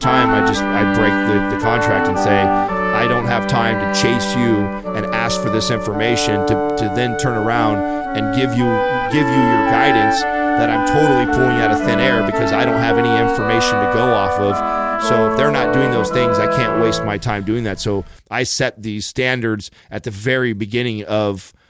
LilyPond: <<
  \new Staff \with { instrumentName = "flute" } { \time 4/4 \tempo 4 = 112 a'4 b'2 a'4 | g'4 d''4 b'2~ | b'4 d''2 fis''4~ | fis''1 |
g''4 a''4 g''4 fis''4 | g''4 fis''4 e''2 | fis''4 d''2. | cis''4 b'2 cis''4 | }
  \new Staff \with { instrumentName = "oboe" } { \time 4/4 e'8 fis'8 g'2 fis'4 | d'4 a'4 g'2~ | g'4 a'2.~ | a'1 |
b'4 a'2. | b'4 fis'4 b'4 a'8 g'8 | fis'2. e'4~ | e'4 fis'4 e'2 | }
  \new Staff \with { instrumentName = "clarinet" } { \time 4/4 c'4 d'2~ d'8 c'8 | b4 d'2.~ | d'1~ | d'1~ |
d'4 e'2 d'4~ | d'2. cis'4~ | cis'4 b2. | a4. gis16 fis16 gis4 e4 | }
  \new Staff \with { instrumentName = "bassoon" } { \time 4/4 a4 g2 d4 | g,4 fis4 g2~ | g4 fis2 d4~ | d2 d'4 cis'4 |
b4 cis'2 d'4 | b4 a4 g4 a4 | ais4 b2 gis4 | a4 d4 e4 a,4 | }
>>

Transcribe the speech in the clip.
time, I just I break the the contract and say I don't have time to chase you and ask for this information to to then turn around and give you give you your guidance that I'm totally pulling out of thin air because I don't have any information to go off of. So if they're not doing those things, I can't waste my time doing that. So I set these standards at the very beginning of